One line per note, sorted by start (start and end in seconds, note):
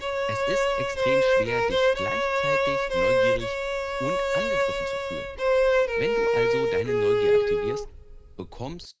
0.00 0.95 C#5
0.95 1.45 C5
1.45 1.70 A#4
1.70 1.95 C5
1.95 2.89 C#5
2.89 3.38 C5
3.39 5.36 C#5
5.38 5.87 C5
5.87 6.85 A#4
6.85 7.84 G#4